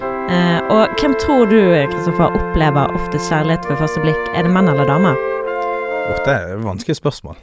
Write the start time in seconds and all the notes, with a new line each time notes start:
0.00 C4 E4 G4 C5
0.89 A3 A4
1.80 F3 F4
3.61 A#3 A#4 D5
4.52 A3 C5
5.00 G4
5.45 F4 F5
5.89 D#4